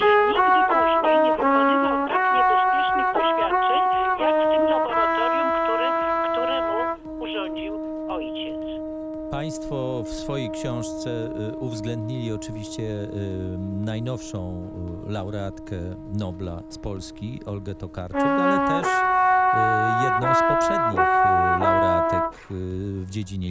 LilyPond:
\new Staff \with { instrumentName = "trombone" } { \time 4/4 \tempo 4 = 86 gis'8 fis'8 e'8 dis'8 cis'4 fis'4~ | fis'8 e'8 fis'4 dis'4 e'4~ | e'2 dis'2~ | dis'1~ |
dis'1~ | dis'1~ | dis'2 cis'4 fis'4~ | fis'4 e'4 fis'4 e'4 | }